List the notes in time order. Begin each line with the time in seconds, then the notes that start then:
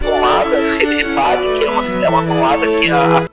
0.00 D4 F#4 A4 D5
0.41 C#4 E4 E5
0.81 D4 F#5
1.02 C#4 E4
1.22 B3 F#4 B4 D5
1.43 A3
1.64 G#3 B3 E5
1.87 F#3
2.06 E3 E4 A4
2.26 G#4 D5
2.46 A3 A4 C#5
2.84 E3 G#4 B4